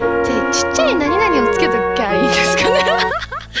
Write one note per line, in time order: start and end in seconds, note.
0.00 0.26 A#3
0.00 1.03 C#4
0.00 1.06 F4
0.00 1.03 A#4
0.26 0.51 C4
0.51 0.75 C#4
0.75 1.01 C4
1.03 1.30 A#3
1.03 1.55 F4
1.03 2.07 A#4
1.03 2.07 C#5
1.30 1.56 G#3
1.55 2.08 F#3
1.55 2.07 F#4
2.07 2.60 F3
2.07 2.60 G#4
2.07 2.86 C#5
2.07 2.59 G#5
2.59 3.11 F#3
2.59 3.11 F#4
2.59 3.11 A#5
2.88 2.99 A#4
2.99 3.11 A4